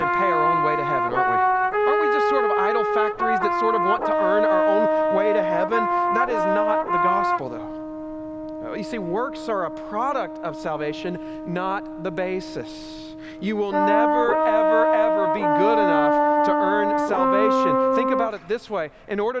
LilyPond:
\new Staff \with { instrumentName = "trombone" } { \time 4/4 \tempo 4 = 105 f'2 fis'4 gis'4~ | gis'4. fis'8 f'4 dis'4~ | dis'2 f'4 dis'4 | f'4 dis'2.~ |
dis'1~ | dis'1 | d'4 dis'2 d'4~ | d'2 c'2 | }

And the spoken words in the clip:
and pay our own way to heaven, aren't we? Aren't we just sort of idol factories that sort of want to earn our own way to heaven? That is not the gospel, though. Uh, you see, works are a product of salvation, not the basis. You will never, ever, ever be good enough to earn salvation. Think about it this way in order